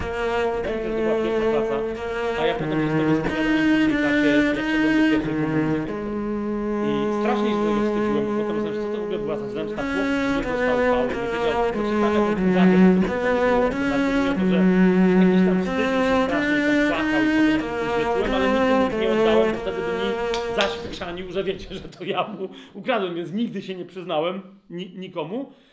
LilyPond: \new Staff \with { instrumentName = "cello" } { \time 4/4 \tempo 4 = 92 ais4 a2 ais4 | dis4 dis'4 d'4 dis'4 | dis4 gis2.~ | gis2. cis'4 |
b4 ais4 gis4 fis4 | b4 cis'4 fis2 | c'4 d'4 dis'4 ais4 | c'4 a4 ais2 | }